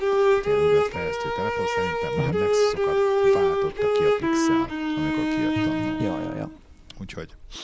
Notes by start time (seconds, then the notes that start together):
0.00 G4
0.44 G#4
0.92 A#4
2.32 G#4
2.76 G4
3.77 G#4
4.22 E4
4.68 D#4